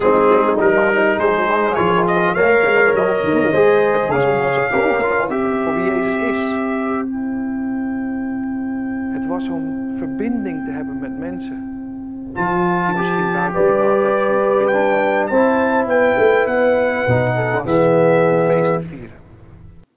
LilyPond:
<<
  \new Staff \with { instrumentName = "trumpet" } { \time 4/4 \tempo 4 = 102 gis'4 ais'4 c''4 cis''8 dis''8 | f''4 dis''2 f''4~ | f''4 e''2. | g''1~ |
g''1~ | g''4 a''2 d''4~ | d''4 g''4 a''4 g''4 | fis''2 e''2 | }
  \new Staff \with { instrumentName = "horn" } { \time 4/4 dis'2 gis'2 | cis''2 c''4 cis''4 | ais'4 c''2.~ | c''1~ |
c''1~ | c''2. b'4~ | b'2 c''4 b'4~ | b'4. a'8 gis'2 | }
  \new Staff \with { instrumentName = "trombone" } { \time 4/4 c'4 dis'2 f'4 | ais'2 gis'2 | g'8 f'8 g'2. | e'1~ |
e'1~ | e'4 f'4 g'2~ | g'4 d'4 e'2~ | e'4 dis'4 b2 | }
  \new Staff \with { instrumentName = "tuba" } { \time 4/4 gis4 g4 gis4 f4 | ais8 gis8 fis8 dis8 gis4 cis4 | cis'4 c'2.~ | c'1~ |
c'1~ | c'4 f2 g4~ | g2 c'4 b8 a8 | b4 b,4 e2 | }
>>